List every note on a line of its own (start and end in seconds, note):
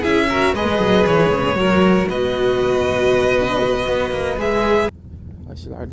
0.00 0.53 C#4
0.00 0.28 E4
0.00 0.26 G#4
0.00 0.54 E5
0.29 0.55 F#4
0.29 0.54 A#4
0.53 0.78 G#3
0.53 1.55 G#4
0.53 1.57 B4
0.53 1.05 D#5
0.78 1.04 F#3
1.05 1.32 E3
1.05 2.08 C#5
1.32 1.54 C#3
1.54 2.05 F#3
1.54 4.37 F#4
1.54 2.09 A#4
2.08 3.87 B2
2.08 4.89 B4
2.08 4.39 D#5
3.87 4.11 B3
4.11 4.36 A#3
4.37 4.88 G#3
4.37 4.89 G#4
4.37 4.89 E5